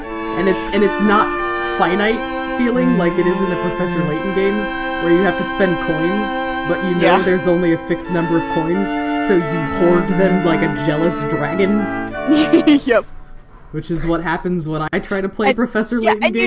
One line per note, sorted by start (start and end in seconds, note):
0.00 0.68 A3
0.00 0.72 E4
0.00 0.70 C#5
0.00 1.37 A5
0.70 1.38 D4
0.70 2.07 F4
0.70 2.08 D5
1.37 2.09 A#3
1.37 2.73 G5
2.07 2.74 C4
2.07 2.73 E4
2.07 8.04 C5
2.73 3.08 F3
2.73 4.09 F4
2.73 4.10 A5
3.12 3.42 G3
3.42 3.77 A3
3.79 4.12 F3
4.10 8.04 C4
4.10 8.72 E4
4.10 8.02 G5
8.04 8.71 C#4
8.04 11.77 A4
8.04 8.72 A5
8.71 9.39 D4
8.71 9.40 D4
8.71 9.39 F5
9.39 9.73 A3
9.39 10.05 C#4
9.39 10.07 E5
9.73 10.07 G3
10.05 10.40 F3
10.05 11.41 D4
10.05 10.75 F5
10.40 10.74 G3
10.75 11.46 A3
10.75 12.10 E5
11.45 12.14 A2
11.45 12.11 C#4
11.77 12.11 G4
12.10 12.79 A3
12.10 12.80 F#4
12.10 12.78 D5
12.16 12.84 D3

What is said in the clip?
and it's and it's not finite feeling like it is in the Professor Layton games where you have to spend coins, but you know Yeah. there's only a fixed number of coins, so you hoard them like a jealous dragon, yep. which is what happens when I try to play And- Professor Yeah, Layton and you